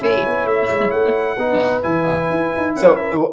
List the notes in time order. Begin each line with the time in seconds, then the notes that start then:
0.00 C#4 E4 C#5 G#5
0.26 B3
0.45 A3 E5
0.69 G#3
0.91 A3 F#5
1.36 B3 D#4 B4
1.82 E3 E4 G#5
2.30 E4
2.56 D#4
2.75 C#4 A#4 F#5
2.95 E5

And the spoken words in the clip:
fee. oh, oh. So,